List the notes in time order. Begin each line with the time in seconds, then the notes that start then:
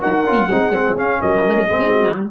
0.00 D#4 F#4 A#4 F#5
0.23 C#4 F4
0.47 C4 D#4 G#4
0.72 G#3 C4
0.95 C#4 F5
1.21 F#3 A#4 D#5
1.67 G#3 C4 G#4
1.91 F#4